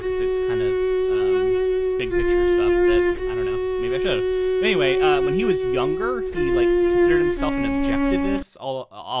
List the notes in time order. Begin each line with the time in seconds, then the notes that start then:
0.00 F#4
2.11 F4
3.16 F#4
6.33 F4
7.37 C#4